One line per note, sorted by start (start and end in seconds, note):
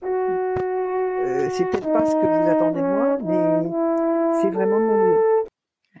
0.02 1.82 F#4
1.82 2.73 D#4
2.73 3.19 C#4
3.19 3.64 D#4
3.64 4.54 E4
4.54 5.45 A4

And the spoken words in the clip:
Hmm. Euh, c'est peut-être pas ce que vous attendez de moi, mais c'est vraiment de mon mieux.